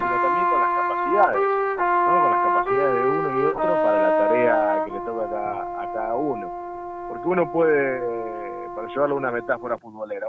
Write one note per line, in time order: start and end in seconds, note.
0.00 1.32 F4
1.34 1.78 G4
1.78 2.65 F4
2.65 3.54 G4
3.57 4.88 D#4
4.88 9.77 F4